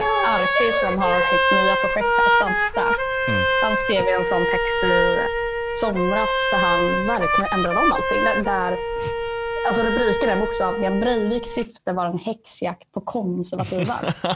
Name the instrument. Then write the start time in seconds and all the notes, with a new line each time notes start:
oboe
0.00 C#5
0.99 C5
1.99 A#4
2.45 G#4
2.74 A#4
2.97 C5
3.94 A#4
5.94 C5
7.19 D5
7.43 D#5
7.69 D5
7.94 C5
8.43 A#4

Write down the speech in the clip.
Arpi som har sitt nya projekt här, Substack, mm. han skrev en sån text i somras där han verkligen ändrade om allting. Där Alltså rubriken är bokstavligen Breiviks syfte var en häxjakt på konservativa.